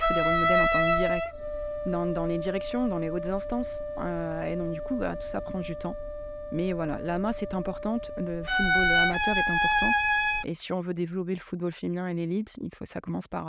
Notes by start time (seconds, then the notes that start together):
0.00 E5
1.30 D5
8.47 F#5
9.13 G#5